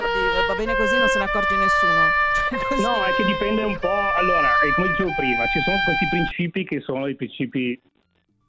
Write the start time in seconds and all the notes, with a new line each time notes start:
0.00 A#4
0.65 C5
1.25 D5
2.52 C5
3.81 D5
5.06 G5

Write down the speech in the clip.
soldi, va bene così, non se ne accorge nessuno. Cioè. No, è che dipende un po'. Allora, eh, come dicevo prima, ci sono questi principi che sono i principi